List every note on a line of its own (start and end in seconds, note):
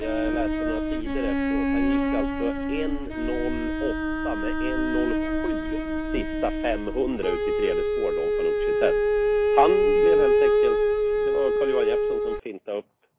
0.00 1.03 D#4
1.03 3.08 C#4
3.08 7.22 D#4
7.22 12.39 G#4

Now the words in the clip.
Jag läste några tider efteråt. Han gick alltså 1.08 med 1.07 sista 500 ut i tredje spår, Don Fanucci sett. Han blev helt enkelt, det var Carl-Johan Jeppsson som fintade upp